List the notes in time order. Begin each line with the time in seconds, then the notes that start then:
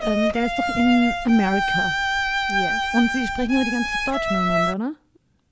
0.00 D#5
0.34 F5
1.27 G5
3.48 G#5
4.13 E5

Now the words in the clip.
Ähm, der ist doch in Amerika. Yes. Und sie sprechen aber die ganze Zeit Deutsch miteinander, oder?